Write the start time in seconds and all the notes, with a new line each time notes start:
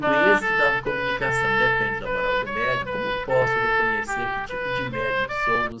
0.01 D4
0.40 A4
0.85 B4
1.19 A4
2.05 B4
2.45 C#5
2.85 B4
3.28 A4
4.06 G4
4.49 B4
4.92 C5
5.28 D5